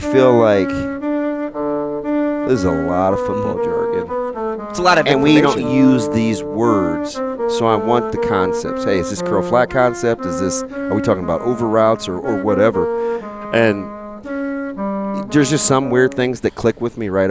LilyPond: \new Staff \with { instrumentName = "bassoon" } { \time 4/4 \tempo 4 = 118 d'4 cis'4 d'4 d4 | d'4 cis'4 b4 ais4 | b8 a8 gis4 a4 d4~ | d4 d'4 c'8 ais8 a4 |
ais4 c'4 f4 f'4 | c'4 cis'4 gis2 | cis'8 c'8 ais4 gis2 | cis'4 g4 gis4 cis4 | }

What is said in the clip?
feel like there's a lot of mm-hmm. football jargon. It's a lot of and we don't use these words. So i want the concepts. Hey is this curl flat concept? Is this are we talking about over routes or, or whatever? And there's just some weird things that click with me right